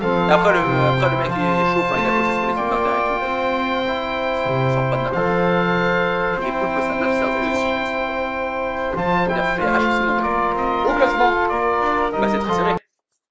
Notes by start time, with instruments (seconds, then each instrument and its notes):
0.00 double bass F3, trombone C4, flute A4, oboe F5
0.33 trombone F4
0.45 flute A#4, oboe G5
0.62 double bass C3, flute C5
0.98 trombone E4
1.27 double bass F3, trombone F4, oboe A5
1.95 double bass A3
2.55 double bass A#3, flute D5, oboe G5
3.20 double bass C4, flute C5
3.86 trombone E4
4.45 double bass C3
5.12 double bass F3, trombone A4, oboe F5
6.37 double bass C4, trombone E4, oboe G5
8.95 double bass F3, trombone F4, oboe A5
9.28 trombone E4, oboe G5
9.57 double bass A3, trombone F4, oboe F5
10.22 double bass A#3, flute A#4, oboe D5
10.53 double bass C4, oboe D#5
10.85 double bass D4, oboe F5
11.17 double bass F4, flute A4
11.48 double bass A#3, flute A#4, oboe D5
11.80 double bass D4
12.11 double bass G3, trombone D#4, oboe D#5
12.46 double bass F3, trombone F4, flute A4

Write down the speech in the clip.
Et après, le, après, le mec, est chaud. Enfin, il a bossé sur l'équipe 21 et tout, quoi. Donc, euh, sort pas de n'importe où, quoi. Et les poulpes, ça a 9 Ça cerveaux, Il a fait HEC Montréal. Au classement, bah, c'est très serré.